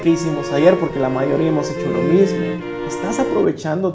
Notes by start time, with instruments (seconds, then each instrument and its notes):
0.00 cello A#3, viola F4, violin C#5
0.06 violin A#4
0.88 cello D#3, viola F#4, violin C5
1.74 cello F3, viola F4, violin A4
2.19 viola D#4
2.58 cello A#2, viola D4, violin F4 A#4